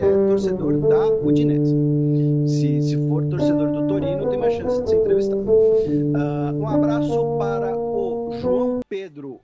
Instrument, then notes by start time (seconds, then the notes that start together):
tuba
0.01 G3
0.41 F#3
0.61 D3
0.81 A3
1.21 D3
3.38 D4
4.00 C#4
4.23 B3
4.40 A#3
4.64 B3
4.86 A3
5.05 G3
5.46 A3
5.85 D3
6.71 D4
7.09 A#3
8.42 B3